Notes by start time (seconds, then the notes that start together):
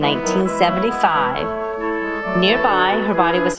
0.00 E3 G#3 B3 E4
0.22 D#3 F#3
0.43 E3 G#3 E4 B4
0.66 F#3 A3
0.86 G#3 B3
1.11 E3 G#3
1.33 A3 C#5
1.77 E4 A4
2.01 G#3
2.21 F#3 A3 D5
2.45 E3 C#5
2.66 D3 F#4 B4
2.88 B2
3.11 E3 E4 G#4
3.32 D4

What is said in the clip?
1975. Nearby, her body was